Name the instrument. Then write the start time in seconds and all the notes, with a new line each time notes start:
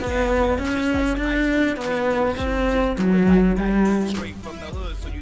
cello
0.00 B3
0.58 C#4
1.17 D4
1.76 B3
2.36 C4
2.97 F#3
3.55 G3